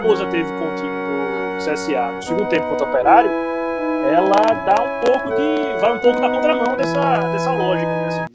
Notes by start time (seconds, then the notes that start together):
0.00 F#3 C#4 A#4 F#5
2.25 B3 D#4 B4
3.02 E4 G#5
3.76 D#4
4.51 C#4 C#5
5.27 A3 F#5
6.01 B3 D#4 B4
6.76 E3 E4 G#5
7.56 D#4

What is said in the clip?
Moza teve com o time do CSA no segundo tempo contra o Operário, ela dá um pouco de. vai um pouco na contramão dessa, dessa lógica, né? Assim,